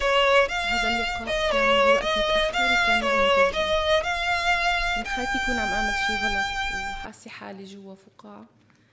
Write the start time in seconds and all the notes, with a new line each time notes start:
0.00 C#5
0.48 F5
1.26 D#5
1.51 C#5
2.01 D#5
2.53 F5
3.01 C#5
3.53 D#5
4.03 F5
5.04 G5